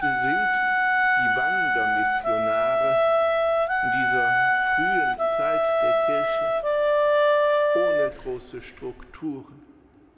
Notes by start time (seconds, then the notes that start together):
0.00 F#5
2.23 E5
3.67 F#5
5.18 E5
6.62 D5